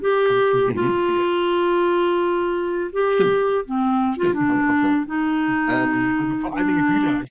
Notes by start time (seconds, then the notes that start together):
0.00 G4
0.73 F4
2.92 G4
3.65 C4
4.16 F4
4.33 D4
5.06 D#4
6.52 D4